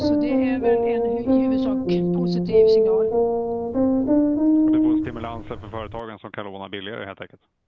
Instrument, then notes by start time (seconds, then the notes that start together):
tuba
0.00 D4
0.28 C4
0.62 A#3
1.26 C4
1.85 F3
2.50 A3
3.11 A#3
3.74 C4
4.07 D4
4.36 D#4